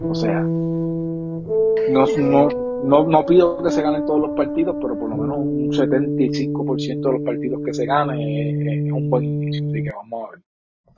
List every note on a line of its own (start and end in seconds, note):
0.00 1.43 E3
1.47 2.20 A3
2.20 2.93 B3
2.93 3.65 C#4
3.65 5.12 D4
5.13 9.88 D3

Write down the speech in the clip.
O sea, no, no, no, no pido que se ganen todos los partidos, pero por lo menos un 75% de los partidos que se ganen es, un buen indicio. Así que vamos a ver